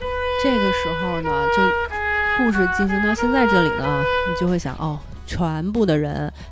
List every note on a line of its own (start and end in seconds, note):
0.00 1.23 B4
1.23 1.88 A#4
1.89 2.52 G#4
2.52 2.85 F#4
2.88 3.17 G#4
3.17 3.82 A#4
3.82 4.47 B4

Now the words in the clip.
这个时候呢，就故事进行到现在这里呢，你就会想：哦，全部的人。